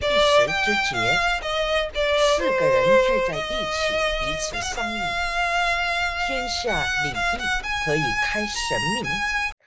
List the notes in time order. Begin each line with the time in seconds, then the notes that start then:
0.01 D5
0.47 G5
0.93 F5
1.42 D#5
1.94 D5
2.39 C5
3.32 D#5
4.53 F5
4.62 F#5
4.76 F5
6.66 F#5
7.14 F5
7.38 F#5
7.63 G#5
8.54 A#5
9.03 G#5